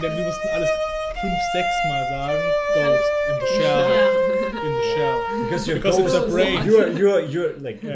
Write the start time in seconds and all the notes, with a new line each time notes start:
0.00 D#5
1.15 F5
2.28 D5
3.40 C5
4.52 A#4